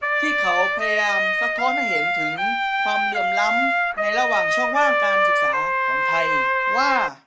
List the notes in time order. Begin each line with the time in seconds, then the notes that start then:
0.01 D5
0.79 D#5
1.58 F5
2.37 G5
3.14 F5
3.96 D#5
4.74 D5
5.53 C5